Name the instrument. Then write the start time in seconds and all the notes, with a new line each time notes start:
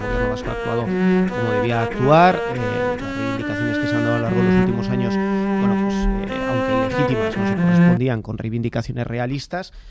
cello
0.00 B3
0.46 A#3
0.85 F#3
1.28 B3
1.69 A#3
1.93 G#3
2.13 A#3
2.56 B3
2.99 C#4
3.40 D4
4.27 F#3
4.68 G3
6.28 C4
6.91 B3
7.10 A3
7.35 G3
7.56 F3